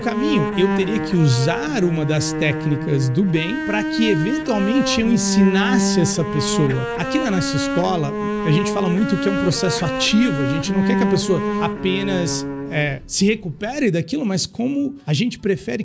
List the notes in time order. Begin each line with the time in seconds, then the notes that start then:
0.00 G#3
0.53 G3
0.84 D#3
1.13 A#3
1.67 D#3
3.34 D#4
4.45 C4
5.02 G3
6.14 G#3
6.72 A#3
7.00 C4
7.28 C#4
7.85 G#3
8.97 C#4
9.52 A#3
9.81 C4
10.08 C#4
10.65 G3
11.20 G#3
11.75 C#3